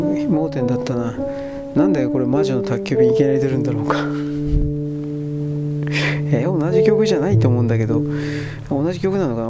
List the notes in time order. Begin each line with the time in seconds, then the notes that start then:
0.00 D4
0.29 C#4
0.57 B3
1.17 C#4
1.75 D4
2.33 G3
2.93 A3
3.48 D3
6.69 A3
7.30 A2
7.86 D3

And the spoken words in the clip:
盲点だったな。なんでこれ魔女の宅急便いきなり出るんだろうか。え同じ曲じゃないと思うんだけど同じ曲なのかな？